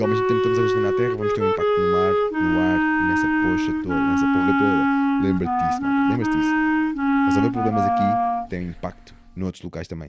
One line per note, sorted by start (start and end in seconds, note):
0.00 1.15 F#4
1.18 1.37 G#4
1.38 1.57 A4
1.57 2.30 G#4
2.30 3.84 D#4
3.85 5.39 C#4
5.41 5.78 B3
5.78 6.17 C#4
6.19 6.94 D#4
6.94 7.51 C#4
7.52 7.70 B3
7.70 8.47 A#3